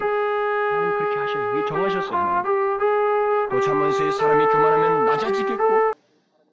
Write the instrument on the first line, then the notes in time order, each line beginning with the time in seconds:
trombone
0.00 G#4
1.73 G4
2.12 F4
2.44 G4
2.79 G#4
3.50 G4
4.19 A4
5.24 G4
5.58 A4